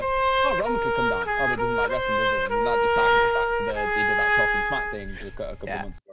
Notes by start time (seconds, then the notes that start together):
0.00 C5
0.64 A#4
1.26 G#4
1.57 A#4
1.88 C5
2.49 A#4
3.75 G#4